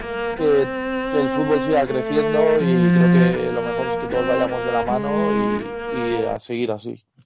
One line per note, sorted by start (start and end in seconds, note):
0.00 0.38 A#3
0.38 1.87 C4
1.87 2.59 A3
2.59 3.34 F3
3.34 4.09 A#3
4.14 4.49 C4
4.49 4.86 A#3
4.88 5.60 G#3
5.60 6.35 A#3